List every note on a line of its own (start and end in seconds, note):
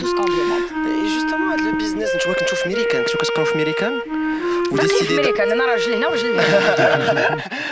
0.00 0.67 F4
0.70 2.02 D#4
2.02 2.70 C5
2.72 4.06 A#4
4.06 4.39 D#4
4.39 4.71 F4
4.71 5.05 G4
5.05 5.38 G#4
5.38 7.40 A#4